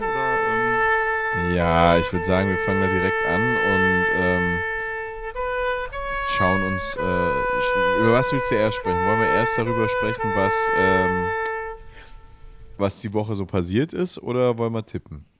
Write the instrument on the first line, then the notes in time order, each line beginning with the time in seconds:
oboe
0.00 A4
1.58 B4
2.12 A4
5.34 B4
5.92 C#5
6.96 B4
8.83 A4
9.65 B4
10.18 A4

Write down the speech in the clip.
Oder, ähm ja, ich würde sagen, wir fangen da direkt an und ähm, schauen uns, äh, über was willst du erst sprechen? Wollen wir erst darüber sprechen, was, ähm, was die Woche so passiert ist oder wollen wir tippen?